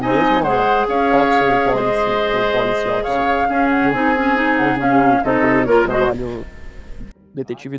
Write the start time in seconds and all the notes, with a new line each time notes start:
0.00 C4 D#4 D#5 G#5
0.42 G#3 G#4 C5 F#5
0.87 C#4 C#5 F5
1.73 G#3 C5 D#5
3.03 C#3 C#5 F5
3.48 C#4 G#4
3.69 F#5
3.90 C4 D#4 G#5
4.15 C#4
4.35 D#4
4.56 F#5
4.77 C#4 F5
5.23 C4 D#4 A4 D#5
5.64 A#3 F4 A#4 C#5
5.85 G#3 F#4 C5 D#5